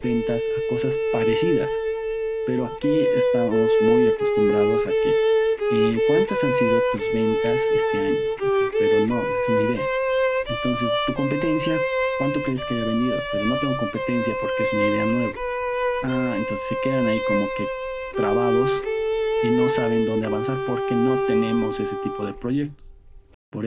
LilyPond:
\new Staff \with { instrumentName = "violin" } { \time 4/4 \tempo 4 = 86 a'1 | b'4 a'4 gis'4 a'4 | gis'8 a'8 b'4 a'2 | g'8 a'8 b'4 c''4 d''4 |
c''2 d''2 | c''2 b'4 c''4~ | c''2 g'4 a'4~ | a'4 g'2. | }